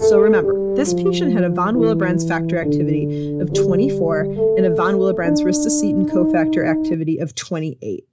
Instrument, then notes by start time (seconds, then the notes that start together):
tuba
0.00 A3
0.42 G3
0.85 F3
1.74 E3
2.62 D3
3.51 G3
4.36 A3
5.24 D4
6.08 D#4